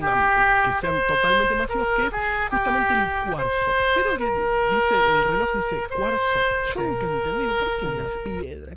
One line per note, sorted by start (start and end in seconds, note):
0.00 0.82 G4
0.82 1.67 C5
1.68 2.10 A#4
2.11 2.50 G#4
2.50 3.35 G4
3.38 4.19 C5
4.19 5.88 A#4
5.90 6.74 C5
6.76 8.43 A#4